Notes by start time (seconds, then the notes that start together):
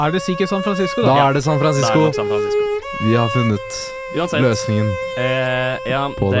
0.00 C#5
1.43 C5
2.12 G#4
2.82 C#5
3.53 C5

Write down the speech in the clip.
er det sikkert San Francisco, Da da. er det San Det er Francisco. nok San Francisco. Vi har funnet Uansett. løsningen. Eh, ja, På det